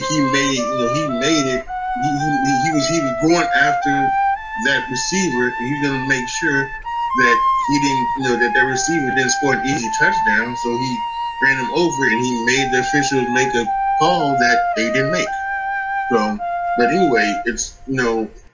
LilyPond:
\new Staff \with { instrumentName = "flute" } { \time 4/4 \tempo 4 = 110 c''4 d''4 e''4 fis''4 | g''4 e''4 f''4 g''4 | a''1~ | a''8 ais''8 c'''4 ais''4 gis''4 |
g''2 a''4 ais''4~ | ais''2. g''4 | gis''4 g''4 f''4 dis''4 | g''2 f''2 | }